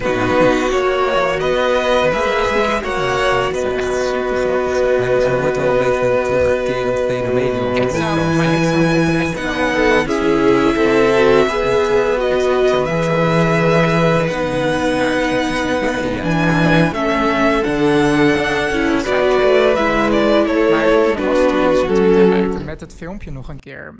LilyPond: <<
  \new Staff \with { instrumentName = "violin" } { \time 4/4 \tempo 4 = 85 b'4 cis''4 dis''4 e''4 | fis''4 dis''2.~ | dis''2.~ dis''16 gis''8.~ | gis''4~ gis''16 fis''4 e''4.~ e''16~ |
e''4~ e''16 dis''4 e''4.~ e''16~ | e''16 fis''2~ fis''8. gis''4 | e''4 fis''2 d''4 | e''8 d''8 cis''4 b'4 a'4 | }
  \new Staff \with { instrumentName = "violin" } { \time 4/4 fis'2 b'2 | cis''4 b'2.~ | b'1~ | b'4.~ b'16 a'8 gis'4 a'8.~ |
a'16 b'2.~ b'8.~ | b'1 | a'2. b'4~ | b'4 a'4 fis'2 | }
  \new Staff \with { instrumentName = "viola" } { \time 4/4 dis'4 fis'2 gis'4 | fis'1~ | fis'2.~ fis'16 e'8.~ | e'4~ e'16 dis'4 e'4. fis'16~ |
fis'16 gis'4 fis'4 gis'4.~ gis'16~ | gis'16 dis'2~ dis'8. d'4 | cis'4 d'4. e'8 fis'4 | e'2 d'4 cis'4 | }
  \new Staff \with { instrumentName = "cello" } { \time 4/4 b4 ais4 b4 ais8 gis8 | ais4 b2.~ | b2~ b16 b,4 e8.~ | e4~ e16 b4 cis'4 c'8.~ |
c'16 b2 e4.~ e16~ | e16 b2~ b8. e4 | a4 d4 d'8 cis'8 b8 a8 | gis4 a4 b4 fis4 | }
>>